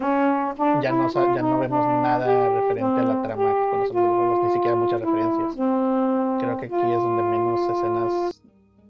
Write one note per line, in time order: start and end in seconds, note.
0.00 0.54 C#4
0.56 0.84 D4
0.86 1.12 E4
1.12 1.37 F4
1.37 1.65 D#4
1.67 2.22 D4
2.22 2.76 G4
2.76 3.31 C4
3.34 3.89 G4
3.89 4.99 F4
4.99 5.53 E4
5.53 6.64 C4
6.66 8.31 F4